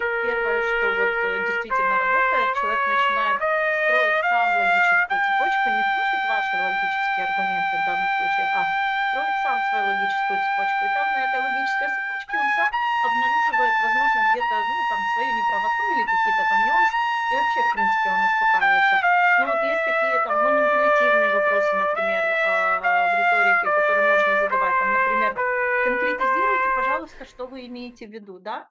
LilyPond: \new Staff \with { instrumentName = "trumpet" } { \time 4/4 \tempo 4 = 71 ais'2 c''4 cis''4 | dis''4 f''4 g''2~ | g''1~ | g''2~ g''8 gis''8 ais''4 |
a''4 ais''2 a''4 | ais''4 a''4 g''8 f''8 e''4 | d''2 e''4 f''4 | d''4 c''4 b'4 c''4 | }